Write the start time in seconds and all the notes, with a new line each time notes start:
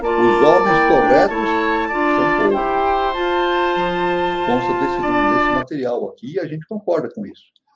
0.00 A#3 F4 D5 A5
0.64 E4 G5
0.97 D4
1.25 A3 E4 C#5 A5
1.88 D4 F4 D5
2.49 E4 G4 C5 G5
3.13 F4 A5
3.76 F3
4.39 F4
5.01 D4 D5